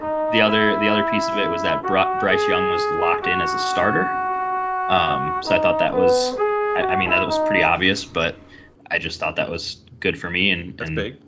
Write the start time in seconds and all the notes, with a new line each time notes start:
0.00 D#4
0.47 E4
1.83 F#4
2.29 G#4
3.21 F#4
5.45 D#4
5.90 B3
6.37 G#4
6.81 F#4
7.08 E4
7.27 D#4